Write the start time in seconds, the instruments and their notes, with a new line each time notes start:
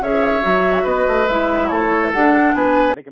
0.00 bassoon C#4, clarinet G#4, oboe C#5, flute E5
0.41 bassoon F#3, clarinet F#4
0.83 bassoon B3, oboe B4, flute D#5
1.07 bassoon A3
1.28 bassoon G#3, clarinet E4, flute E5
1.68 bassoon A3, oboe A4, flute C#5
2.12 clarinet D4, bassoon D4, flute F#5
2.54 bassoon B3, oboe B4, flute G#5